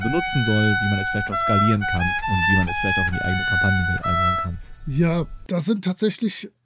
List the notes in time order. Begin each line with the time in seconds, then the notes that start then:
0.00 F#5
1.31 E5
1.80 F#5
1.99 G#5
2.21 A5
2.66 G#5
3.12 F#5
4.02 E5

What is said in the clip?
benutzen soll, wie man es vielleicht auch skalieren kann und wie man es vielleicht auch in die eigene Kampagnenwelt einbauen kann. Ja, da sind tatsächlich